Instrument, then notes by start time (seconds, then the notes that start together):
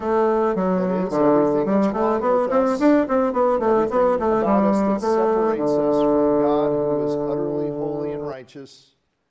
bassoon
0.00 A3
0.55 F#3
1.10 D3
1.65 G3
1.92 A3
2.20 B3
2.50 C4
2.79 D4
3.08 C4
3.32 B3
3.59 A3
3.90 B3
4.19 A3
4.44 G3
5.01 A3
5.56 D3